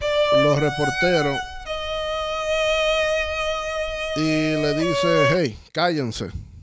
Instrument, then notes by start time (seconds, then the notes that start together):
violin
0.01 D5
0.56 F#5
1.65 D#5
4.80 C#5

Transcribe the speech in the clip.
los reporteros y le dice, hey, cállense,